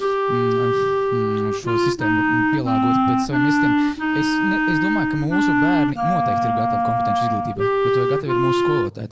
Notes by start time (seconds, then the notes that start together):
0.00 G4
1.63 F4
1.97 D#4
2.61 C4
3.28 D4
3.97 D#4
5.27 D4
5.94 A#3
7.56 G4
8.26 F4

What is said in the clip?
Mm, mm, šo sistēmu pielāgot pēc saviem ieskatiem. Es, ne, es domāju, ka mūsu bērni noteikti ir gatavi kompetenci izglītībai, bet vai gatavi ir mūsu skolotāji?